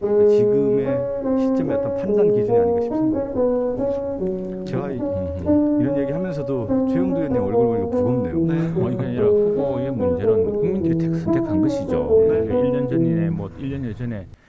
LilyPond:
\new Staff \with { instrumentName = "tuba" } { \time 4/4 \tempo 4 = 144 gis2 cis'4 c'4 | cis'4 gis4 ais4 dis'8 cis'8 | b4 cis'4 fis2 | cis'4 d'4 cis'2 |
c'4 cis'8 b8 ais4 b4 | e4 fis4 gis4 cis'4 | b8 a8 gis8 fis8 e4 e'8 dis'8 | cis'8 b8 a4 b4 e4 | }